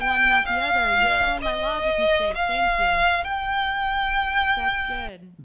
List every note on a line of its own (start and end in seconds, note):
0.00 0.45 G5
0.45 1.37 F5
1.41 2.33 D#5
2.35 3.23 F5
3.23 5.08 G5